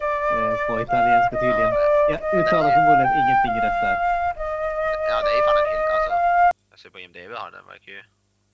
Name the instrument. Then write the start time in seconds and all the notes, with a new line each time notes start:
flute
0.00 D5
0.87 F5
1.31 D#5
1.71 D5
2.20 D#5
2.60 F5
3.03 G5
3.46 F5
4.36 D#5
5.22 D5
5.64 D#5
6.09 F5